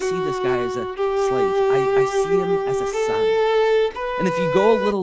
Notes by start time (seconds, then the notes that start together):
0.00 F#4
0.96 G4
2.92 A4
3.94 B4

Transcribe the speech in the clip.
see this guy as a slave, I, I see him as a son. And if you go a little